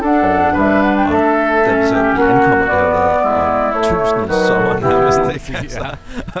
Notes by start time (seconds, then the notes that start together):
0.00 D4 A4 F#5
0.52 G3 B4 E5
0.82 F#5
0.96 G5
1.07 A3 A4 E5
1.62 C#4
1.93 G4
2.14 A#3 F#4 F#5
2.67 B3 D5
3.22 G#3 E4
3.72 A3 C#5
4.27 D#3 F#3 F#4 B4
4.56 A4
4.80 E3 B3 E4 G4